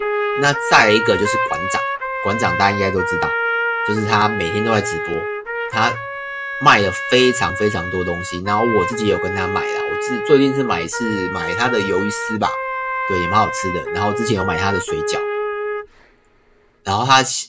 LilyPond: \new Staff \with { instrumentName = "trumpet" } { \time 4/4 \tempo 4 = 121 gis'4 ais'4. c''8 cis''4 | c''2 ais'2 | gis'2. ais'8 c''8 | cis''1~ |
cis''4 c''4 gis'2~ | gis'2 ais'2~ | ais'4 c''2. | gis'4 ais'4 gis'2 | }